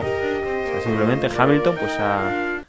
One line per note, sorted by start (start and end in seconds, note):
0.00 0.21 D#4
0.00 0.86 G4
0.00 0.44 A#4
0.00 1.29 D#5
0.21 0.43 D4
0.43 0.63 C4
0.43 1.32 C5
0.63 0.85 A#3
0.86 1.32 A3
0.86 1.74 F4
1.32 1.74 A#3
1.32 2.63 A#4
1.32 1.76 D5
1.74 2.18 D#4
1.74 2.17 G5
2.17 2.63 D4
2.17 2.62 F4
2.17 2.61 F5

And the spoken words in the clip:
O sea, simplemente Hamilton pues ha,